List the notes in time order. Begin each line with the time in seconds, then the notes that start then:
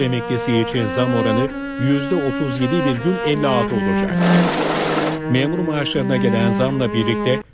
0.00 A#3
0.75 C4
1.50 C#4
2.59 C4
2.97 A#3
3.32 G#3
3.71 G3
4.09 F3
4.46 D#3
5.93 G3
6.69 G#3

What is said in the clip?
emeklisi için zam oranı %37,56 olacak. Memur maaşlarına gelen zamla birlikte